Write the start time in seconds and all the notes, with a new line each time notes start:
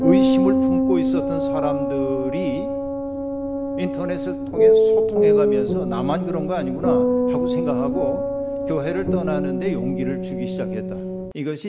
0.00 C4
1.13 C#4
4.56 A3
5.10 G#3
5.68 F#3
6.82 B3
7.91 C#4
9.06 F#3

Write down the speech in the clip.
의심을 품고 있었던 사람들이 인터넷을 통해 소통해 가면서 나만 그런 거 아니구나 하고 생각하고 교회를 떠나는데 용기를 주기 시작했다. 이것이